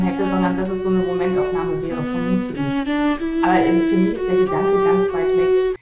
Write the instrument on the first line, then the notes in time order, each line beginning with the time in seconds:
viola
0.00 C#4
0.66 F#4
1.90 B3
2.56 C#4
2.86 D4
3.19 E4
4.16 F#4
4.47 G4
5.09 F#4